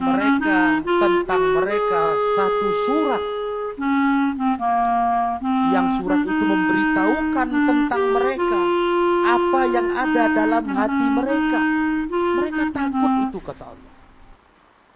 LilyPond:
\new Staff \with { instrumentName = "clarinet" } { \time 4/4 \tempo 4 = 144 c'8 cis'8 dis'4 f'4 fis'4 | gis'1~ | gis'4 cis'4. c'8 ais4~ | ais4 c'4. d'8 dis'4~ |
dis'2 d'4 g'4 | f'1 | dis'4. cis'16 c'16 cis'4 dis'4~ | dis'4 f'4 dis'8 cis'8 c'4 | }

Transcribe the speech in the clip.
mereka tentang mereka satu surat yang surat itu memberitahukan tentang mereka apa yang ada dalam hati mereka. Mereka takut itu kata Allah.